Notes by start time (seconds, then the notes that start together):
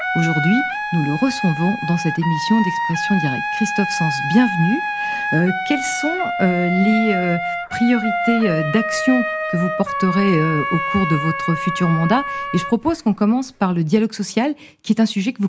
0.00 F#5
0.71 G#5
2.21 A#5
2.93 G#5
5.46 F#5
6.19 F5
7.70 F#5
8.03 F5
8.41 D#5
9.85 C#5